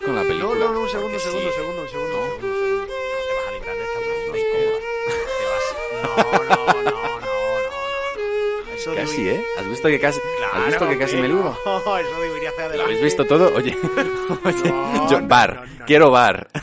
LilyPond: \new Staff \with { instrumentName = "violin" } { \time 4/4 \tempo 4 = 125 g'4 a'8 b'8 c''2 | b'4 g'4 c''4. ais'8~ | ais'4 a'4 ais'4 c''4 | ais'2 gis'8 ais'8 c''4 |
cis''4 gis'4 ais'2~ | ais'4 b'4 a'8 g'8 fis'4 | b'2~ b'8 a'4 gis'8~ | gis'8 fis'4. f'4 cis'4 | }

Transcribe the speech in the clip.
con la película. No, no, no, un segundo, un segundo, sí, segundo, un segundo, ¿no? un segundo, un segundo. No te vas a librar de esta ¿Qué más pregunta incómoda. Te vas. No, no, no, no, no. no. Eso Casi, debi- ¿eh? ¿Has visto que casi, Claro, ¿has visto que casi me libro? No, eso debería hacer ¿Lo adelante. habéis visto todo? Oye, oye, No, yo, no, bar, no, quiero bar,